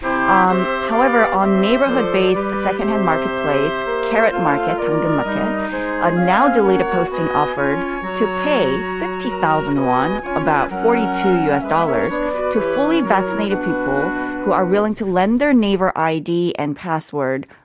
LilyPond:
<<
  \new Staff \with { instrumentName = "flute" } { \time 4/4 \tempo 4 = 129 c''4 e''4 f''4 e''4 | d''2 e''2~ | e''4~ e''16 f''4 d''4 dis''8.~ | dis''16 c''4 f''4 fis''4 gis''8.~ |
gis''4~ gis''16 ais''2~ ais''8.~ | ais''4 gis''2 fis''4~ | fis''4 e''4 d''4 cis''4~ | cis''4 b'2. | }
  \new Staff \with { instrumentName = "oboe" } { \time 4/4 g'4 c''4 d''4 c''4~ | c''4 b'4 c''2~ | c''2~ c''16 ais'4.~ ais'16~ | ais'16 gis'2 cis''4 dis''8.~ |
dis''16 cis''2.~ cis''8. | ais'4 dis''4 cis''8 b'8 ais'4~ | ais'4 b'8 cis''4 b'4. | ais'4 fis'2. | }
  \new Staff \with { instrumentName = "clarinet" } { \time 4/4 e'4 g'2. | a'4 g'2.~ | g'4~ g'16 f'2 dis'8.~ | dis'4~ dis'16 cis'4. fis'4~ fis'16~ |
fis'16 f'4 fis'2~ fis'8.~ | fis'2 f'4 cis'4~ | cis'4~ cis'16 b16 cis'8 d'8 fis'8 g'8 cis'8 | fis'8 e'8 d'2. | }
  \new Staff \with { instrumentName = "bassoon" } { \time 4/4 c4 c'4 b4 c'4 | f4 g4 c2~ | c16 ais4 a4 ais8 gis8 g8.~ | g16 gis4 cis'8 c'8 ais4 b8.~ |
b16 cis'4 fis2~ fis8.~ | fis4 b4 cis'4 fis4~ | fis4 gis8 ais8 b4 e4 | fis4 b,2. | }
>>